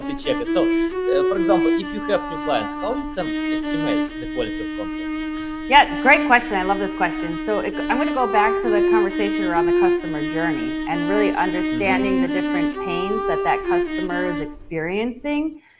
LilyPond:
\new Staff \with { instrumentName = "viola" } { \time 4/4 \tempo 4 = 132 cis'8 d'8 e'4 fis'4 e'4 | d'2. dis'4 | d'4 dis'2.~ | dis'4 d'4 dis'2~ |
dis'4 d'4 g'4 f'4 | dis'4 f'4 dis'2 | d'4 dis'4 c'4 d'4 | g'2 f'8 dis'8 d'4 | }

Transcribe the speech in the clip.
to check it. So uh, for example if you have new clients how you can estimate the quality of content yeah, great question. I love this question. So it, I'm going to go back to the conversation around the customer journey and really understanding mm-hmm. the different pains that that customer is experiencing.